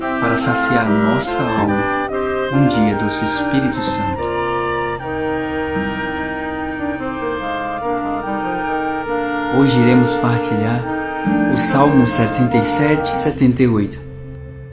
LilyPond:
<<
  \new Staff \with { instrumentName = "flute" } { \time 4/4 \tempo 4 = 144 e''4 f''4 e''4 f''8 a''8 | g''4 dis''4 f''4 g''4~ | g''4 a''4 ais''2 | g''1~ |
g''4.~ g''16 f''2 g''16~ | g''4.~ g''16 f''2~ f''16~ | f''2 g''2~ | g''4 f''2 g''4 | }
  \new Staff \with { instrumentName = "oboe" } { \time 4/4 g'4 f'4 ais'4 c''4 | d''4 c''4. ais'4.~ | ais'4 c''4 d''2 | ais'1~ |
ais'8. c''2 ais'4~ ais'16~ | ais'1~ | ais'1 | c''2 ais'2 | }
  \new Staff \with { instrumentName = "clarinet" } { \time 4/4 c'2 g'4 f'8 e'8 | d'4 g'4 f'4 dis'4~ | dis'2 f'2 | dis'1~ |
dis'2~ dis'8. d'4 dis'16~ | dis'4.~ dis'16 d'2~ d'16~ | d'2 dis'2~ | dis'2 d'4 ais4 | }
  \new Staff \with { instrumentName = "bassoon" } { \time 4/4 c'8 ais8 a4 g4 a4 | b4 c'4 d'4 dis'4 | d'4 c'4 ais2 | dis2~ dis8. dis'4~ dis'16~ |
dis'16 d'8 c'8 ais8 gis4 ais8 gis8 g16~ | g16 f8 dis4 ais2~ ais16~ | ais2 dis'4 d'4 | c'8 ais8 gis4 ais4 dis4 | }
>>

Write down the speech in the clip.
para saciar a nossa alma Bom dia, doce Espírito Santo. Hoje iremos partilhar o Salmo 77 e 78.